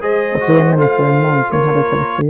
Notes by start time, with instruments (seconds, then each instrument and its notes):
0.00 tuba G#3, trombone G#4, horn C5, trumpet D#5
0.39 trombone F#4
0.75 tuba A3, trombone F4, trumpet F5
1.49 tuba A#3, horn A#4, trumpet C#5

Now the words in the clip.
och fler människor än någonsin hade tagit sig